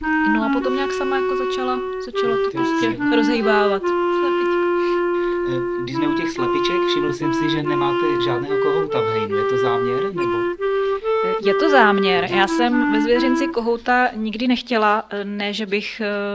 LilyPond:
\new Staff \with { instrumentName = "clarinet" } { \time 4/4 \tempo 4 = 142 dis'4 cis'8 fis'2~ fis'8~ | fis'4 g'4 e'4 d'4 | g'4 f'2.~ | f'2 e'4 f'4~ |
f'4 e'4 f'2 | g'4 a'4 g'2 | f'4 g'4 a'4 g'4~ | g'4 f'8 e'8 d'4 e'4 | }